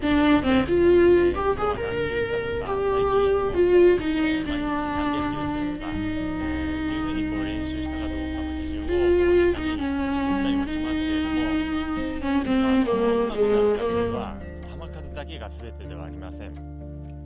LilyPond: \new Staff \with { instrumentName = "viola" } { \time 4/4 \tempo 4 = 135 d'4 c'8 f'4. g'8 gis'8 | ais'2 g'2 | f'4 dis'4 d'2~ | d'4 dis'2.~ |
dis'1 | f'4. dis'8 cis'2 | dis'2.~ dis'8 cis'8 | c'4 ais4 gis4 ais4 | }